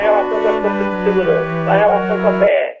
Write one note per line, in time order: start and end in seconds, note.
0.00 0.31 B3
0.00 1.22 D4
0.00 0.62 F#4
0.00 1.21 B4
0.31 0.61 A3
0.61 0.91 G3
0.61 1.87 B4
0.91 1.22 F#3
1.21 1.86 E3
1.21 1.85 G4
1.21 2.46 C#5
1.86 2.48 F#3
1.86 2.17 F#4
1.86 2.48 A#4
2.17 2.48 E4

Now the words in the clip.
relação com as forças de segurança? Qual é a relação com a PR?